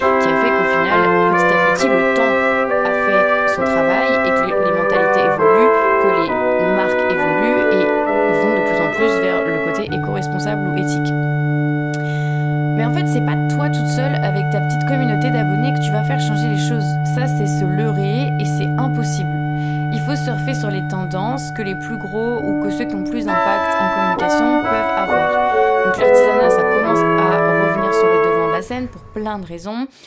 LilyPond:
<<
  \new Staff \with { instrumentName = "trumpet" } { \time 4/4 \tempo 4 = 67 c''4. d''8 e''4 d''4 | e''4 d''4 c''4 b'4~ | b'4 e''2 fis''4~ | fis''1~ |
fis''1~ | fis''1~ | fis''2 a''4 fis''4~ | fis''4 e''8 d''8 cis''8 d''8 cis''4 | }
  \new Staff \with { instrumentName = "horn" } { \time 4/4 g'4 a'8 b'8 c''4 d''4 | c''4 b'4 a'8 g'8 fis'4~ | fis'4 b'4 a'2~ | a'1~ |
a'1~ | a'1~ | a'1 | d''8 cis''8 b'8 a'8 gis'4 a'4 | }
  \new Staff \with { instrumentName = "trombone" } { \time 4/4 e'4 f'4 g'2~ | g'4. fis'8 e'4 dis'4 | d'2 cis'4 d'4~ | d'1~ |
d'1~ | d'1~ | d'2 e'4 d'8 e'8 | fis'4 b4 e'2 | }
  \new Staff \with { instrumentName = "tuba" } { \time 4/4 c'4 f4 c'4 b4 | c'4 g4 a4 b4~ | b8 a8 gis4 a4 d4~ | d1~ |
d1~ | d1~ | d4 d'4 cis'4 d'8 cis'8 | b8 a8 gis8 fis8 e4 a4 | }
>>